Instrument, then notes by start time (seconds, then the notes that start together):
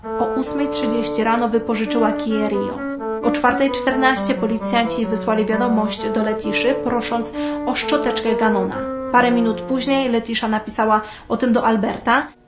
bassoon
0.03 A3
0.44 D3
1.84 D4
2.28 C#4
2.51 B3
2.74 C#4
2.98 A3
3.20 D4
3.43 C#4
3.66 B3
3.89 A3
4.15 G3
4.35 F#3
4.59 G3
4.82 E3
5.01 F#3
5.50 G3
5.96 A3
6.40 D3
7.31 D4
7.80 A3
8.23 A#3
8.72 C4
9.16 F3